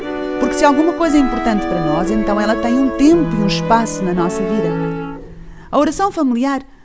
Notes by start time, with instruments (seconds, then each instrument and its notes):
0.00 double bass B3, clarinet D4, viola F#4, violin D5
1.02 double bass G#3, clarinet B3, viola E4, violin E5
1.57 violin D5
2.06 clarinet A3, double bass A3, violin C#5
3.11 double bass E3, clarinet G#3, violin B4
3.62 viola D4
4.10 double bass F#3, clarinet A3, viola C#4, violin A4
4.64 double bass E3, clarinet C#4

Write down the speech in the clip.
Porque se alguma coisa é importante para nós, então ela tem um tempo e um espaço na nossa vida. A oração familiar,